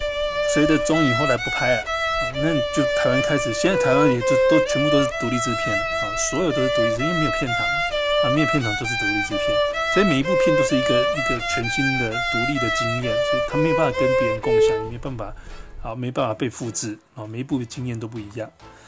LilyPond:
\new Staff \with { instrumentName = "violin" } { \time 4/4 \tempo 4 = 129 d''2 e''4 fis''4 | e''4 d''2. | b'4 c''4 d''4 e''4~ | e''2 d''4 e''4 |
f''4 d''4 e''8 fis''8 g''4 | d''4 e''4 c''4 d''4 | e''8 f''8 g''4 f''4 e''4 | d''4 b'4 c''4 a'4 | }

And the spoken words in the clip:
随着中影后来不拍了，啊，那就台湾开始，现在台湾也就都全部都是独立制片了。啊，所有都是独立制，因为没有片场了。啊，面片场都是独立制片，所以每一部片都是一个一个全新的独立的经验，所以他没有办法跟别人共享，也没办法，啊，没办法被复制啊，每一部经验都不一样。